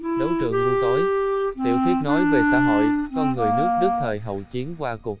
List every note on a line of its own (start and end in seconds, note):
0.00 0.49 E4
0.49 1.53 G4
1.54 2.04 C4
2.04 3.07 D4
3.09 3.34 C4
3.34 4.12 A#3